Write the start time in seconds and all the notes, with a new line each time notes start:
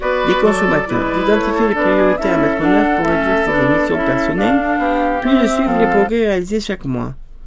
0.00 B3 F#4 B4 D5
0.42 F#3 A4
0.86 G#3 E4 B4
1.29 A3 C#5
1.54 A4
1.73 B3 D4 D5
1.96 G#4
2.16 C#4 E4 A4 E5
2.57 D4 F#5
3.02 A3 C#4 E5
3.45 B3 D4 D5
3.91 C#4 E4 E5
4.34 D4 F5
4.77 B3 G4
5.19 C4 E5
5.65 F3 A4 F5